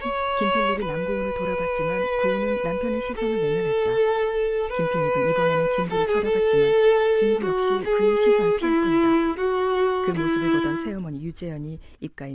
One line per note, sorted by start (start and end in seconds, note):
0.00 0.78 C#5
0.81 3.15 B4
3.15 4.69 A4
4.69 5.86 B4
5.90 6.07 A4
6.07 6.24 G#4
6.24 7.41 A4
7.42 7.81 F#4
7.85 8.61 G#4
8.61 9.36 E4
9.36 10.14 F#4
10.16 10.94 E4